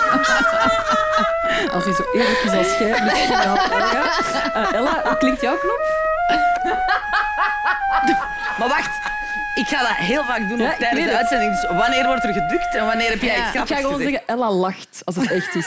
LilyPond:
\new Staff \with { instrumentName = "flute" } { \time 4/4 \tempo 4 = 146 dis''4 e''4 dis''4 e''4 | cis''4 b'4 e''4 fis''4~ | fis''4 e''2. | dis''4 cis''4 dis''4 f''4 |
fis''4 gis''2 g''4 | gis''1~ | gis''2. f''4~ | f''1 | }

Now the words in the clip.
Als hij zo eerlijk is als jij, misschien wel. Eh, Ella, hoe klinkt jouw knop? Maar wacht, ik ga dat heel vaak doen Ja, ik tijdens de het. uitzending. Dus wanneer wordt er gedrukt en wanneer heb jij Ja, iets ik Ik ga gewoon gezegd? zeggen, Ella lacht, als het echt is.